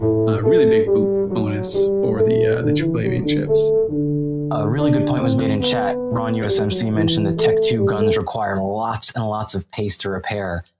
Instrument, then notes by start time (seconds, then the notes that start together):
tuba
0.00 A2
0.43 A3
0.86 G3
1.29 F#3
1.73 G3
2.15 A3
2.62 D3
2.79 E3
3.03 F#3
3.22 D3
3.47 A3
3.88 D3
4.77 D4
5.19 C4
5.59 B3
6.46 G3
6.68 F#3
6.93 E3
7.36 A3
7.78 G3
7.98 A3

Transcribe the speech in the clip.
a really big boot bonus for the uh, the Triglavian ships a really good point was made in chat. Ron USMC mentioned that Tech 2 guns require lots and lots of paste to repair.